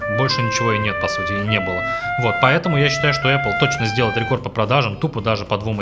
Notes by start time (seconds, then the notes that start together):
0.00 D5
0.29 C5
0.86 D5
1.46 E5
2.01 F5
2.63 E5
3.22 F5
3.78 G5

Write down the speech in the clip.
Больше ничего и нет, по сути, и не было. Вот, поэтому я считаю, что Apple точно сделает рекорд по продажам, тупо даже по двум